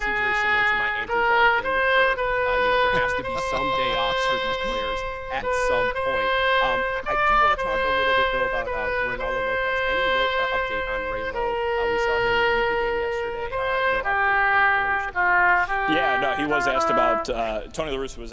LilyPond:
\new Staff \with { instrumentName = "oboe" } { \time 4/4 \tempo 4 = 111 gis'2 ais'4 c''4 | b'2 c''2~ | c''2 b'4 c''4~ | c''4 d''4 c''2 |
b'4 c''2.~ | c''4 ais'2.~ | ais'4 c''4 g'2 | f'4 g'4. f'8 e'4 | }